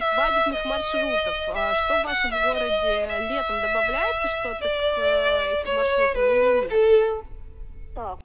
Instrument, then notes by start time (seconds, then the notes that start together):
violin
0.00 E5
0.51 D#5
1.55 E5
2.06 F#5
2.31 E5
2.54 D#5
3.08 E5
4.61 D5
5.65 C#5
6.14 B4
6.69 A4